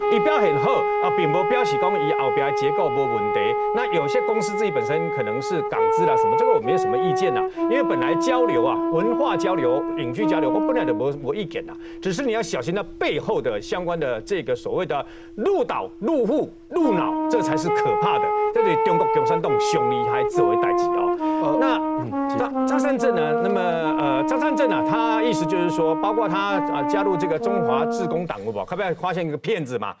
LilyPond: \new Staff \with { instrumentName = "saxophone" } { \time 4/4 \tempo 4 = 68 gis'1~ | gis'2~ gis'8 a'4 fis'8~ | fis'8 e'2. dis'8~ | dis'8 e'2.~ e'8~ |
e'2. dis'4 | gis'4 a'4 gis'4 f'4 | dis'4 cis'8 c'8 ais4 dis'4~ | dis'2 d'4 ais4 | }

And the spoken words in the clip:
以标很厚啊，并不标起公以后边结构不稳定。那有些公司自己本身可能是港资啦什么，这个我没有什么意见呐，因为本来交流啊，文化交流、影剧交流。我本来的我我意见呐，只是你要小心它背后的相关的这个所谓的入岛入户入脑，这才是可怕的。这对中国共产党凶厉害作为代际哦。呃，那嗯，张张三镇呢？那么呃，张三镇呢？他意思就是说，包括他啊加入这个中华自工党，不不，可不可以发现一个骗子嘛？